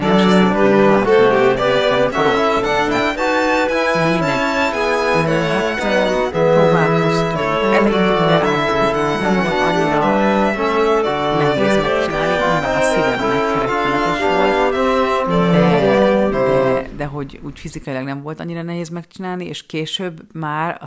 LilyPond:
<<
  \new Staff \with { instrumentName = "violin" } { \time 4/4 \tempo 4 = 114 d''4 b'4 a'8 g'8 d''4 | e''4 fis''8 g''8 a''4 gis''4 | a''4 gis''4 fis''2 | e''2 cis''4 d''4 |
e''4 fis''2 e''4~ | e''4 d''2 g''4~ | g''2 f''2 | e''4 d''2 c''4 | }
  \new Staff \with { instrumentName = "clarinet" } { \time 4/4 a'4 g'4 c''4 b'4 | a'2 b'2 | cis''4 gis'4 cis''4 b'8 fis'8 | gis'2 a'2~ |
a'2 fis'8 g'16 a'16 b'4 | a'2 b'8 c''8 d''4 | c''8 ais'8 a'2 g'4~ | g'4 a'4 g'2 | }
  \new Staff \with { instrumentName = "trombone" } { \time 4/4 d'2 fis'4 g'4 | fis'8 e'8 d'8 e'8 fis'4 e'4~ | e'2. dis'4 | b4 e'2 fis'4 |
e'4. d'16 cis'16 d'2 | cis'4 fis'4 g'4. f'8 | dis'4 e'4 f'4 d'4 | c'4. b16 a16 b4 e'4 | }
  \new Staff \with { instrumentName = "cello" } { \time 4/4 fis4 g4 a4 b4 | cis'4 d'4 dis'4 e'4 | cis'4 b4 a4 b4 | e2 a8 g8 fis8 e8 |
d8 cis8 d8 fis8 b8 a8 g4 | a4 d4 g8 a8 b4 | c'4 cis'4 d'4 b4 | c'4 f4 g4 c4 | }
>>